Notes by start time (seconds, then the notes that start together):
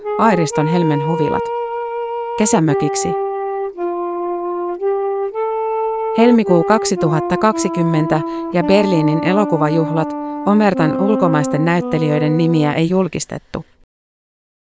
0.00 G#4
0.49 A#4
2.63 G4
3.73 F4
4.77 G4
5.30 A4
6.40 G4
6.92 F4
7.47 E4
8.56 D4
10.69 C4
11.74 B3